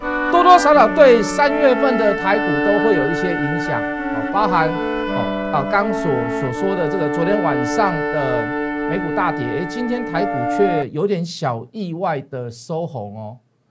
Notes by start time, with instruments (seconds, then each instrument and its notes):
0.00 bassoon B3, clarinet D4, oboe F#4, flute D5
0.34 oboe G4
0.70 bassoon F#3, oboe A4
1.44 bassoon A3, clarinet C#4, flute E5
2.15 bassoon D3, clarinet D4, flute F#5
3.63 bassoon D4
3.97 bassoon C#4
4.32 bassoon B3, oboe B4
4.73 bassoon A3
5.06 bassoon G3, flute E5
5.78 bassoon A3, clarinet C#4, oboe A4
6.51 bassoon D3, clarinet D4, flute F#5
10.11 bassoon D4, flute F5